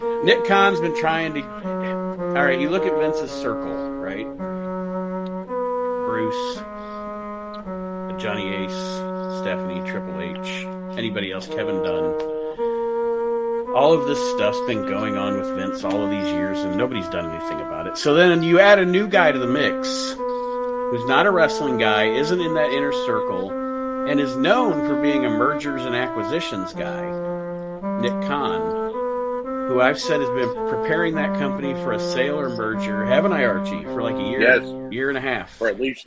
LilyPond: \new Staff \with { instrumentName = "bassoon" } { \time 4/4 \tempo 4 = 55 ais4 gis8 fis8 f8 dis8 cis4 | fis4 b4 gis4 fis4~ | fis2~ fis8 dis4 ais8~ | ais8 b4 c'4 d'4 e'8~ |
e'8 f'4 c'4 b4 a8~ | a8 b4 c'4 d'4 e'8~ | e'8 f4 g8 a8 b8 c'8 b8 | a8 g8 f4 g4 c4 | }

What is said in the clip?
Nick Khan's been trying to. All right, you look at Vince's circle, right? Bruce, Johnny Ace, Stephanie, Triple H, anybody else, Kevin Dunn. All of this stuff's been going on with Vince all of these years, and nobody's done anything about it. So then you add a new guy to the mix who's not a wrestling guy, isn't in that inner circle, and is known for being a mergers and acquisitions guy, Nick Khan, who I've said has been preparing that company for a sale or merger, haven't I, Archie, for like a year, Yes. year and a half. For at least